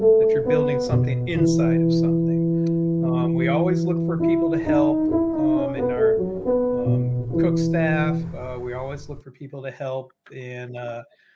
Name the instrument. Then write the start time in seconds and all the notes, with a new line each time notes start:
tuba
0.00 A3
0.45 B3
0.90 B2
1.34 E3
4.19 E4
4.65 D#4
5.11 E4
5.33 D#4
5.55 C#4
5.78 B3
5.97 A3
6.17 F#3
6.45 B3
6.85 B2
7.33 E3